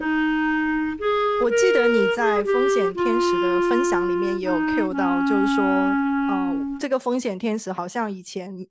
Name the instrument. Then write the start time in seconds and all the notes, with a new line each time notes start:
clarinet
0.00 D#4
0.98 G#4
1.48 A#4
2.18 G#4
2.43 G4
2.94 F4
4.41 D#4
4.89 C#4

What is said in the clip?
的 我记得你在风险天使的分享里面也有 cue 到，就是说。哦、呃，这个风险天使好像以前